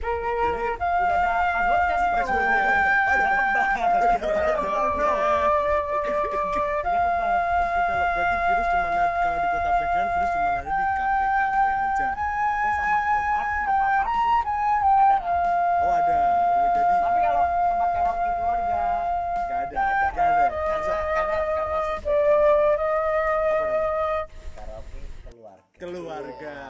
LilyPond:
\new Staff \with { instrumentName = "flute" } { \time 4/4 \tempo 4 = 79 ais'4 f''2 g''4~ | g''4 f''8 dis''8 d''2~ | d''4 f''2.~ | f''2 g''2 |
gis''2 g''8 ais''8 gis''8 g''8 | f''1~ | f''2 g''8 f''8 dis''4~ | dis''4 d''4 dis''2 | }